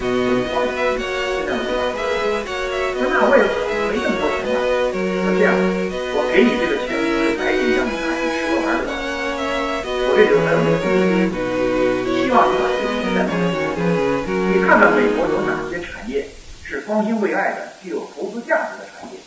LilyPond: <<
  \new Staff \with { instrumentName = "violin" } { \time 4/4 \tempo 4 = 122 dis''4. e''8 fis''4 dis''4 | e''4 fis''8 e''8 dis''4. e''8 | fis''8 e''8 dis''4 cis''2 | dis''2 e''4 fis''4 |
gis''2 fis''4 e''4 | dis''4 cis''2 b'4~ | b'8 cis''8 dis''2 cis''4 | b'4 ais'4 gis'4 fis'4 | }
  \new Staff \with { instrumentName = "violin" } { \time 4/4 fis'4 b'4 cis''4 b'4~ | b'4 cis''4 b'2 | cis''4 b'4 ais'2 | b'2 ais'4 b'4~ |
b'2 cis''2 | b'2 ais'4 fis'4~ | fis'4 b'4. ais'8 gis'8 fis'8 | gis'4 fis'4 dis'2 | }
  \new Staff \with { instrumentName = "viola" } { \time 4/4 b4 fis'2. | gis'4 fis'2 gis'4 | fis'1~ | fis'2 e'4 fis'4 |
e'2 cis'2 | fis'4 gis'4 fis'8 e'8 dis'4~ | dis'8 e'8 fis'4 b4 cis'4~ | cis'2 b4 ais4 | }
  \new Staff \with { instrumentName = "cello" } { \time 4/4 b,4 b4 ais4 b4 | ais8 gis8 ais4 b4 ais8 gis8 | ais4 b4 fis2 | b2 cis'4 dis'4 |
e'2 ais2 | b4 e4 fis4 b,4~ | b,4 b8 ais8 gis8 fis8 f8 dis8 | f8 cis8 fis4 gis4 dis4 | }
>>